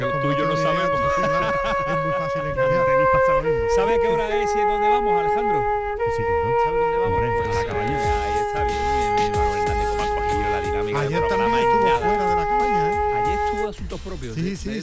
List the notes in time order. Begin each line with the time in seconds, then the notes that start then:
0.00 C#5
2.56 C5
3.42 A#4
4.28 G#4
5.98 A#4
7.69 G#4
11.12 A#4
12.00 G#4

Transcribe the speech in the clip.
yo como tú y yo no sabemos. es muy fácil engañar. En tenis pasa lo mismo. ¿Sabe a qué hora es y dónde vamos, Alejandro? Sí, claro. ¿Sabes dónde vamos? pues, a la cabaña. ahí está bien, mi, Manuel Hernández cómo ha cogido la dinámica ayer del programa. También estuvo fuera de la cabaña, ¿eh? Ayer estuvo de asuntos propios. Sí, sí,